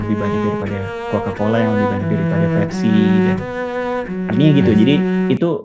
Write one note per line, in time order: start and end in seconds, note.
0.00 0.66 G#3
0.69 1.36 A#3
1.37 2.00 B3
2.00 2.68 E3
2.72 3.38 F#3
3.38 4.05 B3
4.07 5.37 F#3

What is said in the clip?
lebih banyak daripada Coca-Cola yang lebih banyak daripada Pepsi dan artinya gitu. Jadi itu